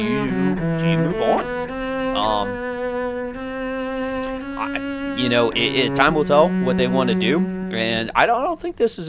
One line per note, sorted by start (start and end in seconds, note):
0.00 0.28 G#3
0.29 0.57 F#3
0.59 1.10 E3
1.10 1.38 A3
1.40 1.68 B3
1.68 2.23 C4
2.25 3.34 B3
3.34 4.41 C4
4.41 5.51 C#4
5.55 6.06 C#3
6.06 7.98 F#3